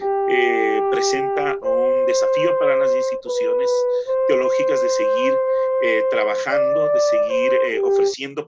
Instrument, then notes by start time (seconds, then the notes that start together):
horn
0.00 G4
1.62 C5
3.25 B4
4.05 C5
6.49 D5
7.29 C5
7.72 G4